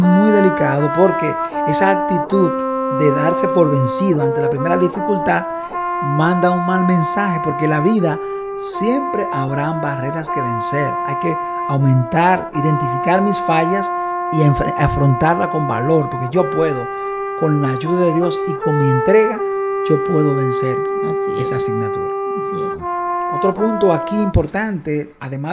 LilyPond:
\new Staff \with { instrumentName = "trombone" } { \time 4/4 \tempo 4 = 79 d'4 e'4 d'4 c'4~ | c'4. ais8 c'8 d'8 e'8 f'8~ | f'2~ f'8 g'4 f'8~ | f'8 e'4 f'2 e'8~ |
e'8 f'2.~ f'8~ | f'4. g'2 f'8 | g'8 a'4 g'2~ g'8~ | g'2 f'4 e'4 | }